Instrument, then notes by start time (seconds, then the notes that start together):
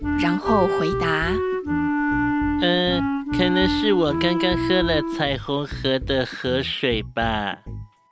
clarinet
0.00 D4
0.42 G4
1.21 F#4
1.62 D4
2.84 C#4
3.24 D4
4.05 E4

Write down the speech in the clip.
然后回答：“嗯、呃，可能是我刚刚喝了彩虹河的河水吧。”